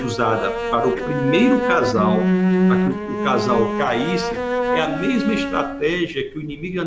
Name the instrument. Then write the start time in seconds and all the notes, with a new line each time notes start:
cello
0.00 A#3
0.99 B3
1.95 F#3
2.90 G#3
3.88 A#3
4.35 B3
4.83 C#4